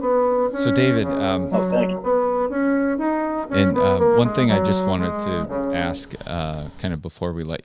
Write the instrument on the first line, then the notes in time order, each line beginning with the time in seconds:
bassoon
0.00 B3
0.52 C#4
1.00 C#3
1.50 F#3
2.03 B3
2.49 C#4
2.98 D#4
3.50 C#4
3.73 B3
3.97 A#3
4.22 G#3
4.48 F#3
4.96 G#3
5.48 C#3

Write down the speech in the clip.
So, David. Um, oh, thank you. And um, one thing I just wanted to ask, uh, kind of before we let